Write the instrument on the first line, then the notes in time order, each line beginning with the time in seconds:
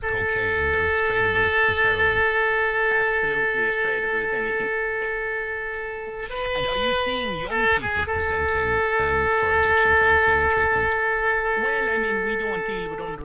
oboe
0.02 A4
6.29 B4
7.49 A4
7.81 G#4
8.06 A4